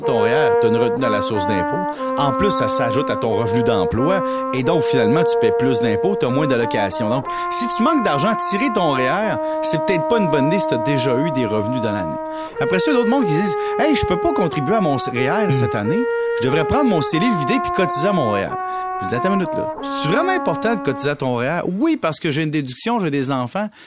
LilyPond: \new Staff \with { instrumentName = "trombone" } { \time 4/4 \tempo 4 = 91 ais4. c'8 d'4 c'4~ | c'4 ais4 c'4 ais4~ | ais4. c'8 d'8 dis'8 f'4~ | f'2 dis'2~ |
dis'2. ais'4 | gis'2 fis'4 gis'4 | ais'4 gis'4 f'2 | fis'4 f'8 dis'8 cis'2 | }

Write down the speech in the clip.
de ton réel, tu as une retenue à la source d'impôt. En plus, ça s'ajoute à ton revenu d'emploi et donc finalement, tu paies plus d'impôts, tu as moins d'allocations. Donc, si tu manques d'argent, tirer ton REER, c'est peut-être pas une bonne idée si tu as déjà eu des revenus dans l'année. Après ça, il y a d'autres monde qui disent Hey, je peux pas contribuer à mon REER cette année. Je devrais prendre mon CELI, le vider puis cotiser à mon REER. Je dis, attends une minute, là. C'est vraiment important de cotiser à ton REER? Oui, parce que j'ai une déduction, j'ai des enfants,